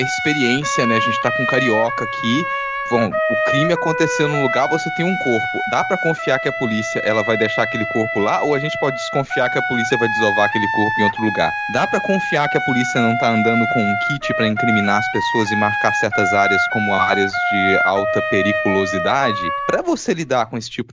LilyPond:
\new Staff \with { instrumentName = "trumpet" } { \time 4/4 \tempo 4 = 97 fis''4 cis''4 dis''4 cis''4~ | cis''4 dis''4 b'4 e''8 fis''8~ | fis''2 e''2~ | e''2. fis''4 |
gis''4 a''4 gis''2 | fis''4 f''2 dis''8 f''8 | fis''8 ais''8 gis''4 f''4 fis''4 | f''4 dis''2 cis''4 | }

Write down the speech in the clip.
experiência, né? A gente tá com carioca aqui bom, o crime aconteceu num lugar, você tem um corpo. Dá para confiar que a polícia ela vai deixar aquele corpo lá ou a gente pode desconfiar que a polícia vai desovar aquele corpo em outro lugar? Dá para confiar que a polícia não tá andando com um kit para incriminar as pessoas e marcar certas áreas como áreas de alta periculosidade? Para você lidar com esse tipo